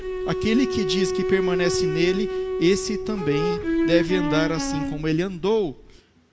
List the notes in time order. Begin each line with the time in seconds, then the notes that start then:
0.00 F#4
3.17 G#4
3.62 E4
4.08 D4
4.54 C#4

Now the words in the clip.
aquele que diz que permanece nele, esse também deve andar assim como ele andou.